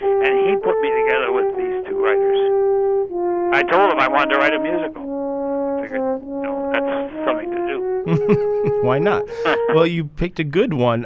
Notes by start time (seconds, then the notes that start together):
0.01 G4
0.61 A4
1.24 G4
1.53 F#4
1.86 G4
3.09 F4
3.69 D#4
4.96 C#4
5.88 C4
6.20 C#4
7.10 D#4
7.41 F4
7.73 F#4
8.04 G#4
9.28 A#4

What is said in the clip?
And he put me together with these two writers. I told him I wanted to write a musical. I figured, you know, that's something to do. Why not? well, you picked a good one.